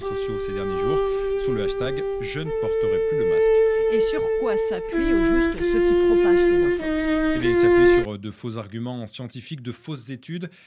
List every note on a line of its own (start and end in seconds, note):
0.01 2.45 G4
2.45 4.92 A4
4.92 5.54 E4
5.59 6.79 F4
6.79 7.41 D#4
7.42 8.04 F4